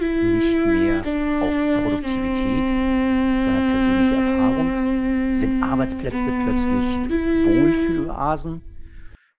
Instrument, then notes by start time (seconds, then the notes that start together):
viola
0.00 E4
1.04 D4
2.02 C4
6.11 B3
7.10 E4